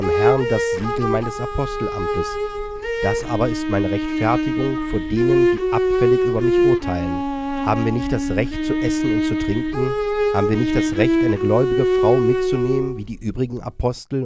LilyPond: \new Staff \with { instrumentName = "viola" } { \time 4/4 \tempo 4 = 148 gis'4 ais'4 gis'8 g'8 gis'4~ | gis'2. ais'4 | dis'1~ | dis'8. f'4 fis'2 f'16~ |
f'8. cis'2.~ cis'16~ | cis'4 dis'2. | gis'2 dis'4 e'4 | fis'1 | }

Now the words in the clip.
im Herrn das Siegel meines Apostelamtes. Das aber ist meine Rechtfertigung vor denen, die abfällig über mich urteilen. Haben wir nicht das Recht zu essen und zu trinken? Haben wir nicht das Recht, eine gläubige Frau mitzunehmen, wie die übrigen Apostel